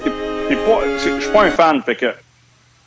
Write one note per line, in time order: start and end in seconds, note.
0.00 0.80 C4
0.00 0.80 D#4
0.00 1.56 G#4
0.00 0.80 D#5
0.80 1.56 C#4
0.80 1.21 C#4
0.80 1.20 F5
1.21 1.56 D#4
1.21 1.56 F#5